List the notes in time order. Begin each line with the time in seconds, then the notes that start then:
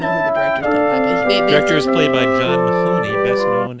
0.00 C#4 E4 E5 A5
0.34 G5
0.61 D4 A4 D5 F5
0.90 C4
1.24 B3 G4
1.83 C4 C5 E5
2.43 F3 A4 D5
3.07 G3 G4 B4
3.38 F4